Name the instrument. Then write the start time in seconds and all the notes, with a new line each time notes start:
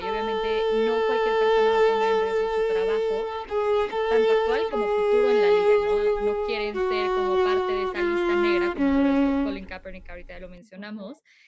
violin
0.00 A4
3.49 G#4
3.91 A4
4.70 G#4
6.73 F#4
7.95 F4
8.76 C#4